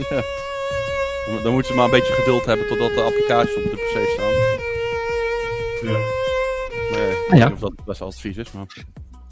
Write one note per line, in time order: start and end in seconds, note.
0.00 1.62 C#5
1.62 2.46 C5
2.49 3.75 G#4
3.76 4.17 A#4
4.17 4.57 C5
4.57 5.83 A#4
5.85 6.69 C5
6.70 7.54 A#4